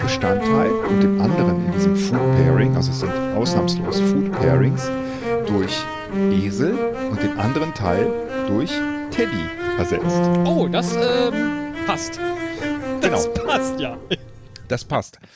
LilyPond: \new Staff \with { instrumentName = "double bass" } { \time 4/4 \tempo 4 = 138 c'8 b8 a4 g4 f4 | g4 c2 c'4 | f4 g4 c4 c'4 | ais8 gis8 dis'4 g4. ais8 |
c'8 d'8 dis'4 ais4 c'4 | d'4 e'4 f'4 f4~ | f4 ais8 c'8 d'4 e'4 | f'8 e'8 d'8 c'8 ais4 c'4 | }